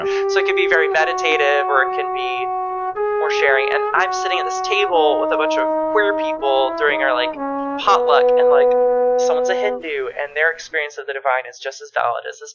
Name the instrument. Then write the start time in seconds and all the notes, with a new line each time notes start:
trombone
0.00 G4
0.98 F#4
2.95 G#4
3.95 F#4
4.92 D#4
6.39 E4
6.90 D#4
7.35 C#4
7.84 B3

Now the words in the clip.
Yeah. So it can be very meditative or it can be more sharing. And I'm sitting at this table with a bunch of queer people during our like potluck and like someone's a Hindu and their experience of the divine is just as valid as this